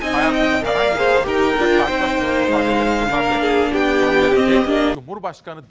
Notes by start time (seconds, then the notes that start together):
0.00 C4 D#4 D#5 G#5
0.33 G5
0.61 A#3 A#4 D5 F5
0.94 G#4 C5
1.22 D#4 G4 A#4 G5
1.56 D4 F4
1.85 C4 D#4 C5
2.18 A#3
2.47 G#3 F5
3.09 A#3 D4 A#4
3.41 G#4
3.71 B3 G4 G5
4.34 C4 D#5
4.65 A#3 D4